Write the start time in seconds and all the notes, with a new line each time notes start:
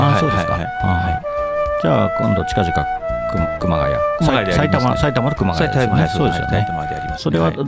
0.00 D5
0.61 F#5
1.22 D5
1.81 E5
2.38 F#5
2.99 E5
3.59 D5
4.18 E5
5.40 F#5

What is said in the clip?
あそうですか、はいはい、じゃあ今度近々熊谷。熊谷埼玉埼玉の熊谷ですよね。そうですよね。それは